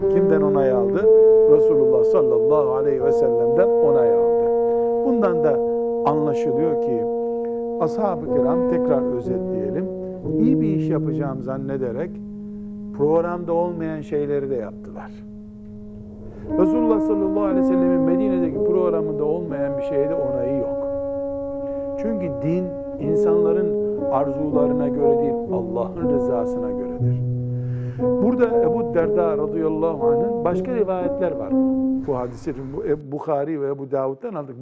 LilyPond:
\new Staff \with { instrumentName = "tuba" } { \time 4/4 \tempo 4 = 60 g4 a2 ais4~ | ais1~ | ais16 b4 fis4 dis4 gis8.~ | gis1~ |
gis8 dis'4 c'4 gis4 cis'8~ | cis'2. gis4 | cis'8 b8 ais8 fis8 b4 b,4 | b8 ais8 gis4 ais8 fis8 cis'8 c'8 | }